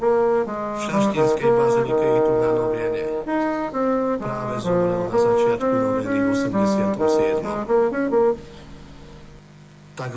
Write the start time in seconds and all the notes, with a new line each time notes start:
0.00 A#3
0.45 G#3
0.91 G3
1.15 D#3
1.41 A#3
1.86 D#3
3.26 D#4
3.72 C4
4.19 G#3
4.63 F3
5.11 A#3
5.59 C4
6.03 C#4
6.52 G3
6.97 D#3
7.42 G#3
7.67 A#3
7.90 C#4
8.10 A#3